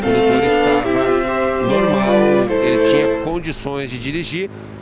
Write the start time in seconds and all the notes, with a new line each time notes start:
0.00 A3 C4 A4 F5
0.42 B3 D4
0.83 C4 E4 G4 E5
1.05 F4
1.25 G4 C5
1.65 G3 D5
2.05 F4 B4
2.47 A3 E4 A4 C5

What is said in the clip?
O condutor estava normal, ele tinha condições de dirigir,